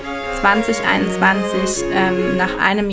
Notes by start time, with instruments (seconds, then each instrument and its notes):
0.00 cello C#4, viola G#4, violin C#5 F5
0.25 cello C4
0.46 cello A#3, viola A#4
0.70 cello G#3
0.88 cello F#3, violin D#5
1.31 cello G#3, viola G#4, violin C5
1.52 viola F#4
1.74 cello C#3, viola F4, violin G#4 C#5
2.19 cello C#4
2.38 cello C4, viola D#4